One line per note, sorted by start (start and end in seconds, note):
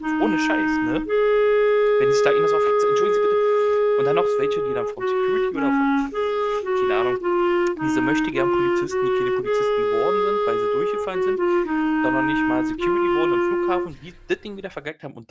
0.00 1.06 D#4
1.06 4.94 G#4
4.97 5.52 F#4
5.52 6.07 C#4
6.11 6.62 G#4
6.62 7.18 F#4
7.20 7.75 F4
7.75 8.30 D#4
8.32 8.87 F4
8.87 9.42 F#4
9.42 11.09 G#4
11.10 11.37 F#4
11.37 11.65 F4
11.65 12.76 D#4
12.77 13.88 F4